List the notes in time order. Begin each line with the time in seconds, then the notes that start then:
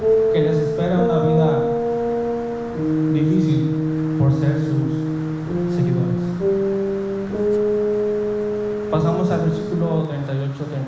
0.00 A3
0.97 A#3
2.74 D#3
5.48 F3
6.39 G3
7.33 G#3